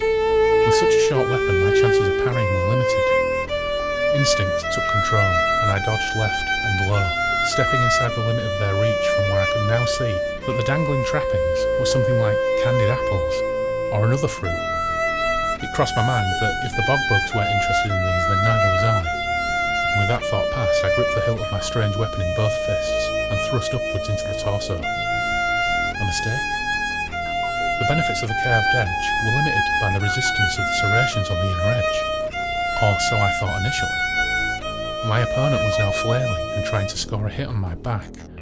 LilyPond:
\new Staff \with { instrumentName = "violin" } { \time 4/4 \tempo 4 = 52 a'4 g'4 c''4 d''4 | e''4 g''4 f''8 e''8 d''4~ | d''4 c''2.~ | c''8 e''4 fis''4 g''8 f''8 e''8~ |
e''8 f''4 d''4 dis''4.~ | dis''4. f''4 gis''4 f''8~ | f''8 g''8 gis''4 fis''8 f''8 dis''4 | f''4 fis''4 dis''2 | }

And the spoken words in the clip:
With such a short weapon, my chances of parrying were limited. Instinct took control, and I dodged left and low, stepping inside the limit of their reach from where I could now see that the dangling trappings were something like candied apples, or another fruit. It crossed my mind that if the bog bugs weren't interested in these, then neither was I. And with that thought past, I gripped the hilt of my strange weapon in both fists and thrust upwards into the torso. A mistake? The benefits of the curved edge were limited by the resistance of the serrations on the inner edge, or so I thought initially. My opponent was now flailing and trying to score a hit on my back,